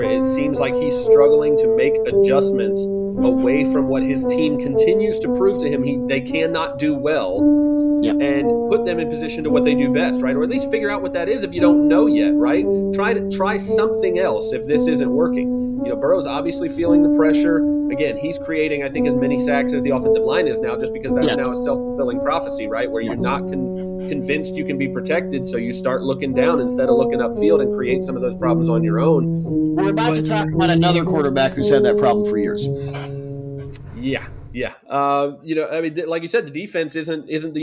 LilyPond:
\new Staff \with { instrumentName = "tuba" } { \time 4/4 \tempo 4 = 57 c'8 b8 a4 g4 c'4 | b8 a8 b4 cis'4 d'4 | ais4 b4 cis'4 d'4 | g4 a4 b4 cis'4 |
d'4 cis'4 b4 a4 | b4 cis'4 fis2~ | fis4 b8 ais8 gis8 fis8 e4 | dis4 e8 fis8 gis4 cis4 | }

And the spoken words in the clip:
It seems like he's struggling to make adjustments away from what his team continues to prove to him he they cannot do well yep. and put them in position to what they do best, right? Or at least figure out what that is if you don't know yet, right? Try to try something else if this isn't working. You know, Burrow's obviously feeling the pressure. Again, he's creating, I think, as many sacks as the offensive line is now, just because that's yes. now a self fulfilling prophecy, right? Where yes. you're not con- convinced you can be protected, so you start looking down instead of looking upfield and create some of those problems on your own. We're about but, to talk about another quarterback who's had that problem for years. Yeah, yeah, uh, you know, I mean, like you said, the defense isn't isn't the